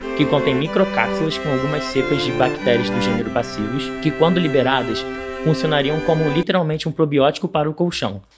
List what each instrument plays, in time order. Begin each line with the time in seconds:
0.00 cello A3, viola C4, violin G4 C5
0.33 violin F#4
0.63 cello G3, viola G4, violin B4 D5
1.29 cello C4, violin C5 E5
1.93 cello D3, viola F4, violin F5
2.26 violin G5
2.42 violin A5
2.56 cello G3, viola D4, violin B4 G5
2.91 violin F5
3.19 cello C3, viola C4, violin G4 E5
5.16 cello C4
5.81 cello B3, viola D4, violin G5